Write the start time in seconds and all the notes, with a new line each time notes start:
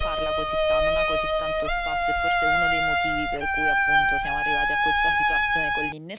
0.00 D#5
1.68 F5
3.40 G5
4.24 G#5